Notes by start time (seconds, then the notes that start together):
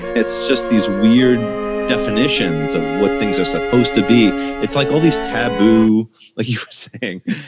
0.00 A#3 F4 C#5
1.16 G#3 C4 G#4 D#5
2.34 C#4 F5
4.69 A3 A4 F#5
5.29 G#3 B4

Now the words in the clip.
It's just these weird definitions of what things are supposed to be. It's like all these taboo, like you were saying,